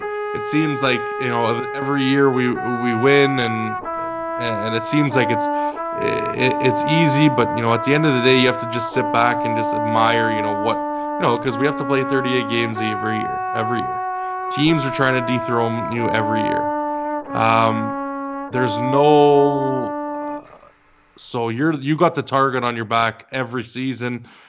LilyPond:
\new Staff \with { instrumentName = "trombone" } { \time 4/4 \tempo 4 = 94 gis'1 | fis'2 e'2 | d'4 e'4 d'2 | e'2 d'2~ |
d'2 cis'2 | fis'2. e'4~ | e'4 d'2 cis'4~ | cis'4 d'2. | }